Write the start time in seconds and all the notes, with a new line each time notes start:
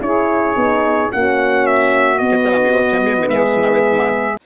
0.00 C#4 E4 G#4 C#5
0.55 B3 D#4
1.10 A#3 C#4 F#4 F#5
1.66 E5
2.16 B3 D#5
3.28 G#3 G#4 E5